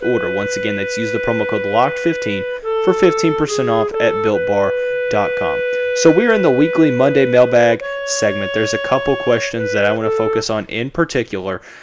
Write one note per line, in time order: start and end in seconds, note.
0.00 2.61 B4
2.62 3.47 A4
3.47 3.90 G#4
3.91 4.32 A4
4.32 7.79 B4
7.80 9.54 C#5
9.55 9.99 B4
10.01 10.44 A4